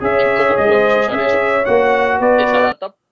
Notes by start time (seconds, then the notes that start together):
0.00 C#4 G#4 C#5 E5
0.56 G#3 D#5
0.69 C5
1.10 C#4 C#5 E5
1.65 A#3 F#4 F#5
2.18 B3 B4 D5